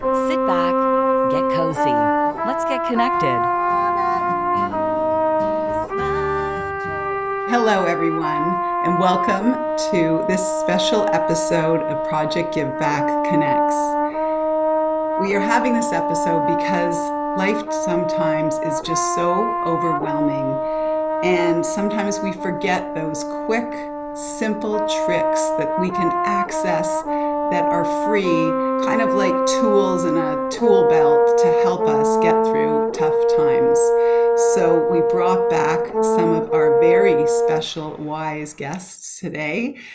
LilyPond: \new Staff \with { instrumentName = "trombone" } { \time 4/4 \tempo 4 = 51 c'4. d'8 e'8 f'4. | dis'4 g'2 f'4 | dis'2. d'4 | dis'4 d'2 dis'4 |
f'4 dis'2 d'4~ | d'4 dis'4 f'8 dis'8 d'4 | c'2 ais4 a4 | ais2~ ais8 a8 ais4 | }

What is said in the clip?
Sit back, get cozy, let's get connected. Hello, everyone, and welcome to this special episode of Project Give Back Connects. We are having this episode because life sometimes is just so overwhelming, and sometimes we forget those quick, simple tricks that we can access that are free, kind of like tools in a tool belt to help us get through tough times. So we brought back some of our very special wise guests today